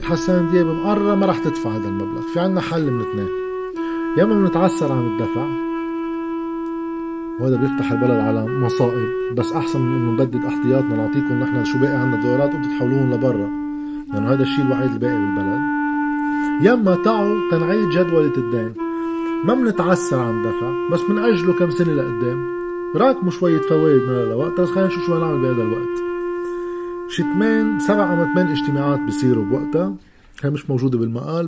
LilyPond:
\new Staff \with { instrumentName = "clarinet" } { \time 4/4 \tempo 4 = 64 e'2. fis'4 | e'1 | cis'4 fis'4 e'4 d'4~ | d'2. cis'4 |
d'2 f'2 | e'4 f'2.~ | f'4 g'4 f'2~ | f'4 d'2. | }